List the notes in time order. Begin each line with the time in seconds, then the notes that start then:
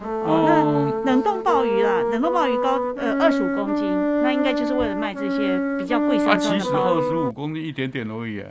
0.00 A3
1.45 A#3
2.21 B3
2.95 C#4
3.65 D4
5.14 C#4
5.87 D4
6.62 B3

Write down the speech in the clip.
哦，那冷冻鲍鱼啦，冷冻鲍鱼高呃二十五公斤，那应该就是为了卖这些比较贵三三的鲍鱼。其实二十五公斤一点点而已。